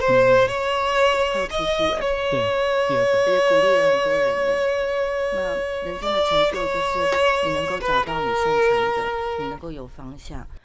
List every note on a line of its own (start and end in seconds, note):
0.00 0.48 C5
0.48 1.49 C#5
1.50 2.01 D#5
2.01 6.01 C#5
6.01 6.52 D5
6.54 7.80 C#5
7.81 8.06 B4
8.06 9.58 A#4